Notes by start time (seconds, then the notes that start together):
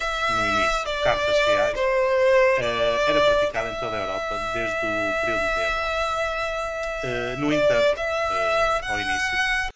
0.00 E5
0.85 D5
1.74 C5
2.62 D5
3.54 E5
7.50 D5
7.97 E5
8.82 F#5